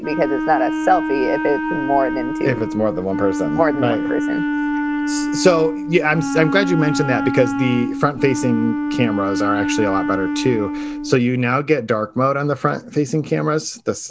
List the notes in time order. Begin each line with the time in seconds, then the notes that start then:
0.00 D#4
3.07 D4
6.10 C#4
8.14 D4